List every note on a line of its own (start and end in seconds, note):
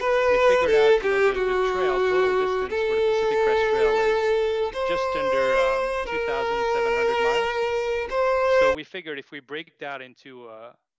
0.00 0.66 B4
0.66 1.00 A4
1.02 1.34 G4
1.34 2.69 F#4
2.69 4.72 A4
4.73 6.06 C5
6.06 8.08 A#4
8.10 8.75 C5